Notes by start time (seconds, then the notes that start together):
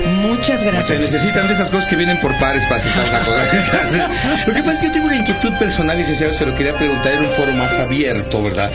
0.01 D#5
1.11 F5
1.71 G5
2.25 G#5
2.82 F5
3.92 G5
6.73 G#5
7.29 G5
7.55 F5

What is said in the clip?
Muchas gracias. Se necesitan de esas cosas que vienen por pares para aceptar una cosa. lo que pasa es que yo tengo una inquietud personal, licenciado, se lo quería preguntar en un foro más abierto, ¿verdad?